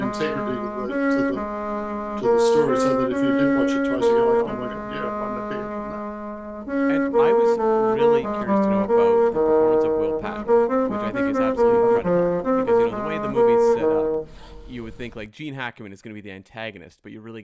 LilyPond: \new Staff \with { instrumentName = "bassoon" } { \time 4/4 \tempo 4 = 135 gis2 cis'4 gis4~ | gis4 ais4 c'4 cis'4~ | cis'4 ais4 gis2~ | gis2. cis'4 |
ais4 a4 ais8 gis8 g4 | ais4 dis2 gis8 ais8 | c'8 gis8 cis'8 c'8 ais4 f4 | c'8 ais8 gis4 ais4 dis4 | }